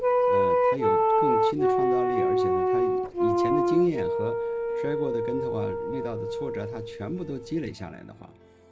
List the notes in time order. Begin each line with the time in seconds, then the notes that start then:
0.00 B4
0.77 A4
1.54 F#4
3.12 F4
3.88 A#4